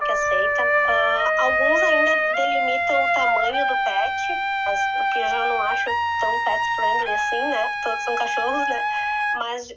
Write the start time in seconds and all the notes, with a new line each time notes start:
0.00 D5
1.17 D#5
2.33 F5
3.52 G5
5.86 A#5
7.05 G#5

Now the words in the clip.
que aceita. Uh, alguns ainda delimitam o tamanho do pet, o que eu já não acho tão pet friendly assim, né? Todos são cachorros, né? Mas